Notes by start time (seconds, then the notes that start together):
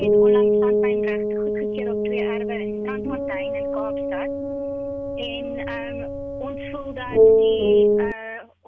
0.00 G#3
3.04 C#4
7.13 A3
7.59 G#3